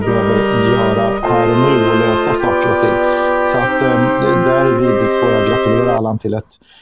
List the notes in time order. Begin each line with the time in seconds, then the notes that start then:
0.00 G3 G4 A#4 D#5
1.21 A3 F4 C5
2.38 B3 G4 D5
3.60 C4 D#4 C5
4.21 F4
4.80 G4 C5 D#5